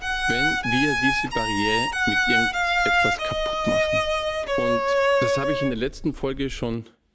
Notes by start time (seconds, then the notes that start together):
0.00 F#5
0.63 G#5
1.31 A#5
1.92 F#5
2.53 F5
3.18 D#5
4.46 C#5